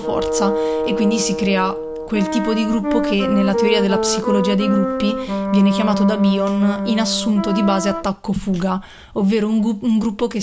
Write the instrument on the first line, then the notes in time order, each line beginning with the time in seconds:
bassoon
0.00 D#3
2.12 D#4
2.82 D4
3.17 C4
3.51 A#3
3.86 A3
4.21 B3
4.57 C4
5.26 G3
7.34 E4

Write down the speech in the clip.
forza e quindi si crea quel tipo di gruppo che nella teoria della psicologia dei gruppi viene chiamato da Bion in assunto di base attacco-fuga, ovvero un, gu- un, gruppo che